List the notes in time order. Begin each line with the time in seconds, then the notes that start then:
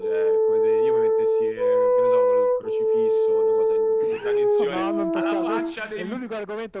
0.00 A4
1.56 B4
2.63 A4
4.21 G#4
4.70 E4